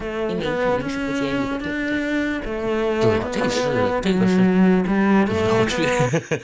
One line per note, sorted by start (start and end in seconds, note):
0.00 0.38 A3
0.44 0.80 B3
0.80 1.60 C#4
1.60 2.41 D4
2.44 3.21 A3
3.21 4.02 B3
4.03 4.84 F#3
4.86 5.27 G3
5.27 5.68 A3
5.69 6.09 B3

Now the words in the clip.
英林肯定是不介意的，对不对？对，这个是 这个 是，我去，